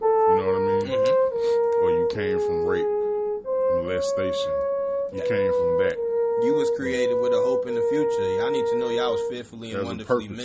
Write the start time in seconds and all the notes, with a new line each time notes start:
0.01 A4
0.43 A#4
0.88 C5
1.31 A#4
2.13 G#4
3.44 C5
3.84 C#5
5.11 B4
5.95 A#4
6.81 B4
7.66 A#4